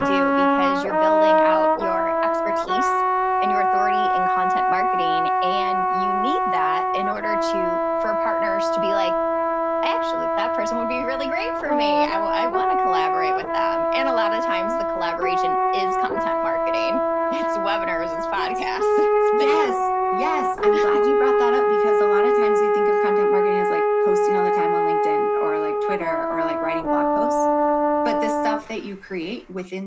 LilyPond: \new Staff \with { instrumentName = "trombone" } { \time 4/4 \tempo 4 = 67 cis'4 dis'4 e'4 fis'4~ | fis'1 | e'1~ | e'4 d'8 e'8 fis'4 e'4~ |
e'4 fis'4 e'2~ | e'8 fis'8 gis'4 fis'4 gis'4~ | gis'1~ | gis'4 e'4 d'2 | }